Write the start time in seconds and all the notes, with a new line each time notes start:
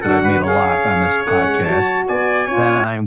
0.00 D4 F#4 A4 F#5
0.23 B4
0.43 C#4 G#4 C#5 F5
1.25 A3 C#4 F#5
1.44 G#3
1.64 F#3 F#4 A5
2.07 B3 D5 G#5
2.46 C#4 F4 C#5